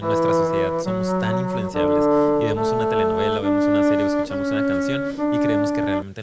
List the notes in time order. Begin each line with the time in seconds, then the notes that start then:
0.01 E3
0.84 F#3
1.73 D3
2.55 A3
3.41 D4
4.27 C#4
5.17 D4